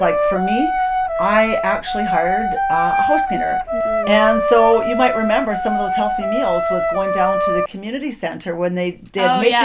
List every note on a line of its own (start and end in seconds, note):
0.00 0.35 D5
0.35 1.07 F#5
1.07 1.81 E5
1.83 2.55 F#5
2.55 3.26 G5
3.26 3.62 F#5
3.67 4.03 E5
4.03 4.72 D5
4.72 5.45 E5
5.47 6.20 F#5
6.21 6.93 E5
6.93 7.66 D5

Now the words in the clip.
like for me, I actually hired uh, a house cleaner. Mm-hmm. And so you might remember some of those healthy meals was going down to the community center when they did Oh, make yeah.